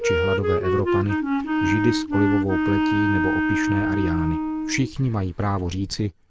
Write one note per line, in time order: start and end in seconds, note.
0.00 0.40 A#4
0.40 0.60 G#4
0.60 0.81 F#4
0.82 1.03 F4
1.05 1.21 D#4
1.21 1.42 C#4
1.43 2.05 D#4
2.07 2.45 D4
2.45 4.90 D#4